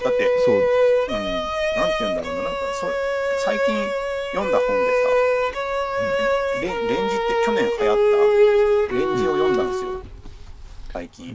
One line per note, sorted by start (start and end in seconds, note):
0.00 1.08 B4
1.08 2.19 D#5
2.24 4.41 C#5
4.41 5.52 B4
5.54 6.65 C#5
6.67 7.78 A#4
7.78 8.89 G#4
8.90 10.01 F#4